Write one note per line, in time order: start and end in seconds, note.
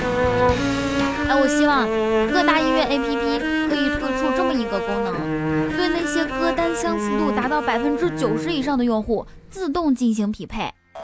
0.00 0.57 B3
0.57 1.14 C#4
1.16 1.73 D4
1.73 2.29 A3
2.29 2.57 D4
2.57 2.83 C4
2.83 3.40 A#3
3.40 3.68 D#4
3.73 4.01 D4
4.01 4.55 C4
4.55 5.12 A#3
5.16 5.70 D#3
5.70 5.98 D#4
6.01 6.29 D4
6.29 6.57 C4
6.58 6.85 A#3
6.85 7.42 G#3
7.44 8.01 A#3
8.04 8.61 D#3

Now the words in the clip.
哎，我希望 各大音乐 APP 可以推出这么一个功能，对那些歌单相似度达到百分之九十以上的用户自动进行匹配，